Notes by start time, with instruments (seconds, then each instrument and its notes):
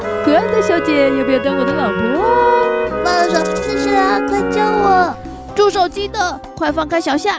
0.00 bassoon G#3, clarinet G#4 E5, trumpet B4
0.35 bassoon F#3, clarinet D#5
0.74 bassoon E3, clarinet C#5
1.45 bassoon F#3, clarinet F#4, trumpet A#4
2.18 bassoon B3, trumpet B4, clarinet D#5
2.54 bassoon A#3
2.88 bassoon G#3, trumpet D#4, clarinet G#4 B4
3.28 bassoon F#3
3.59 clarinet C#4, trumpet G#4
3.66 bassoon C#3
4.34 bassoon F#3, trumpet F#4, clarinet A#4